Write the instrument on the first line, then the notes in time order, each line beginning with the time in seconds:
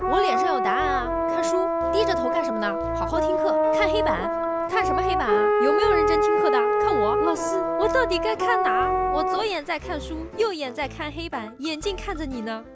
trombone
0.00 F#4
1.02 E4
3.12 D#4
4.22 E4
4.71 F#4
5.26 G#4
7.35 E4
8.39 F#4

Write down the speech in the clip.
我脸上有答案啊！看书，低着头干什么呢？好好听课。看黑板，看什么黑板啊？有没有认真听课的？看我，老师，我到底该看哪？我左眼在看书，右眼在看黑板，眼睛看着你呢。